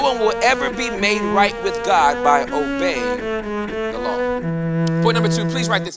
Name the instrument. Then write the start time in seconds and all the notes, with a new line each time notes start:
cello
0.00 A#3
0.50 B3
0.74 A#3
0.99 G#3
1.47 A#3
1.98 B3
2.48 C#4
2.93 B3
3.20 A3
3.43 G#3
3.70 A3
3.94 B3
4.41 E3